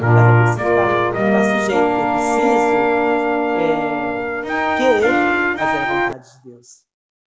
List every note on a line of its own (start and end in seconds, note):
0.00 0.56 A#2
0.00 0.58 D4
0.00 0.56 F4
0.00 0.57 A#4
0.56 0.84 A#3
0.56 1.14 F4
0.56 6.11 A#4
0.56 1.13 D5
0.85 1.12 G#3
1.13 1.70 G3
1.13 1.69 A#3
1.13 1.69 D#5
1.69 4.43 A#3
1.69 4.45 D4
1.69 4.47 F5
4.43 4.98 D#4
4.43 5.01 D#4
4.43 5.01 G5
5.01 5.54 D4
5.01 5.55 F4
5.01 5.56 F5
5.54 6.10 D#4
5.54 5.83 D#4
5.54 6.12 G5
5.84 6.11 F4